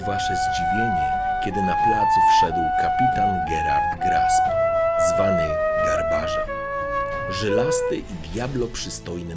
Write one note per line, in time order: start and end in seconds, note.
0.00 1.49 F#5
1.50 1.97 G#5
1.97 2.47 A5
2.49 3.45 F#5
3.45 3.94 G#5
3.98 4.48 F#5
4.48 5.47 E5
5.47 5.96 D#5
5.96 6.20 E5
6.20 6.45 D#5
6.46 7.45 C#5
7.47 7.96 B4